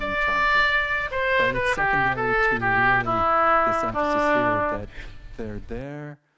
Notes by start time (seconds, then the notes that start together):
0.00 D5
1.11 C5
1.54 B4
1.76 G4
2.16 A4
2.60 G4
3.04 E4
3.93 D4